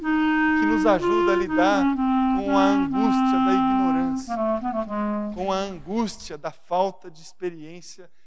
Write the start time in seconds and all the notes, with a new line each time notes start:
0.00 D#4
0.99 F4
1.45 D#4
1.70 C#4
1.94 C4
2.43 C#4
2.89 C4
4.27 A#3
4.35 A3
4.61 B3
4.72 A3
4.85 G#3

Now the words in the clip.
e que nos ajuda a lidar com a angústia da ignorância, com a angústia da falta de experiência